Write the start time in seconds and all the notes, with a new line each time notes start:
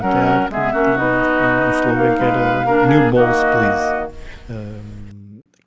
0.00 F#3 C#4 A#4 F#5
0.49 G#3 B3 G#4 E5
0.72 A#3 C#4 F#4
0.96 B3 D#4 D#5
1.93 A#3 F5
2.18 G#3 B4
2.64 A#3 D4 A#4
2.87 G#4
3.13 D#3 A#3 F#4 D#5